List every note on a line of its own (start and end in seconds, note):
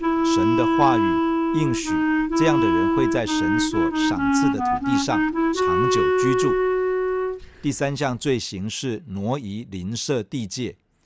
0.00 1.82 E4
1.82 2.28 D#4
2.28 3.20 E4
3.24 3.70 D#4
3.70 3.90 E4
3.90 4.13 D#4
4.14 4.56 C#4
4.56 4.79 B3
4.80 5.03 C#4
5.07 5.30 D#4
5.32 5.54 E4
5.54 7.38 F#4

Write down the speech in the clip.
神的话语应许这样的人会在神所赏赐的土地上长久居住。第三项罪行是挪移邻舍地界，